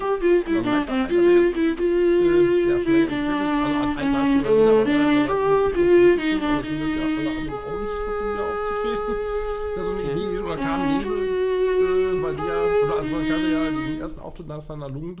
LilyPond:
\new Staff \with { instrumentName = "viola" } { \time 4/4 \tempo 4 = 136 g'8 f'8 e'8 d'8 c'8 f'4 e'8 | f'2~ f'8 e'8 d'4~ | d'4 cis'4 a4 d'4 | g'4 f'4 dis'8 d'8 dis'4~ |
dis'4 gis'2.~ | gis'1 | cis'4 fis'2. | gis'4. dis'2~ dis'8 | }